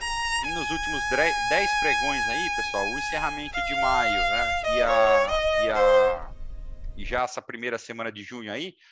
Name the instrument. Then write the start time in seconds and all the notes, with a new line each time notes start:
violin
0.00 A#5
0.43 G#5
3.53 F5
4.63 D#5
4.87 C#5
5.28 D#5
5.75 C5